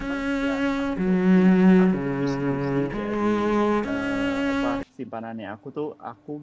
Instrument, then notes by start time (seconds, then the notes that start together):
cello
0.00 C#4
0.97 F#3
1.93 C#3
2.93 G#3
3.84 C#4